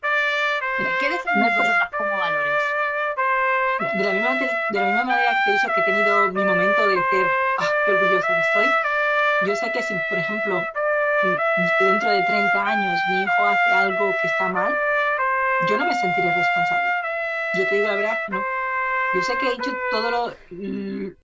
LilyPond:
\new Staff \with { instrumentName = "trumpet" } { \time 4/4 \tempo 4 = 95 d''4 c''4 f''4 d''4~ | d''4 c''4 e''4. f''8 | g''4 e''4 d''4 c''4 | d''4 e''4 d''4 e''4~ |
e''4 d''4 e''4 f''4 | g''4 f''4 e''4 d''4 | c''4 f''2 e''4~ | e''4 c''2 b'4 | }